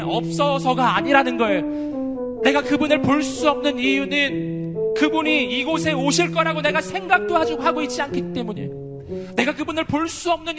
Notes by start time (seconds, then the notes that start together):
0.00 E3
0.96 E4
1.45 D4
1.91 C4
2.14 B3
2.36 A3
2.62 B3
2.87 C4
3.36 B3
3.82 G3
4.03 F#3
4.28 E3
4.74 A3
5.23 B3
5.69 E3
6.67 F#3
7.13 G#3
7.39 A#3
7.60 B3
8.10 F3
8.55 C#3
9.08 F#3